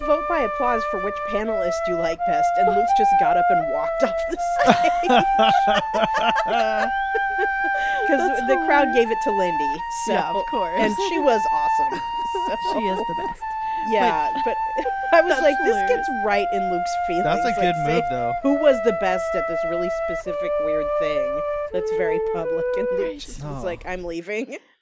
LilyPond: \new Staff \with { instrumentName = "flute" } { \time 4/4 \tempo 4 = 83 d''2 e''4 f''4 | g''8 f''8 e''4 f''4 g''4 | a''4 g''2.~ | g''8 a''4 ais''2 a''8~ |
a''8 ais''2 a''4.~ | a''8 g''2 f''4.~ | f''4. e''2~ e''8 | d''2 a'4 b'4 | }